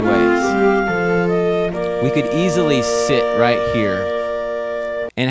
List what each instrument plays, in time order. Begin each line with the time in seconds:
0.00 double bass A3, clarinet C4 F5, viola F4
0.41 double bass G3, viola G4
0.86 double bass F3, clarinet F4, viola A4
1.28 clarinet D#5
1.72 double bass A#3, viola A#4, clarinet D5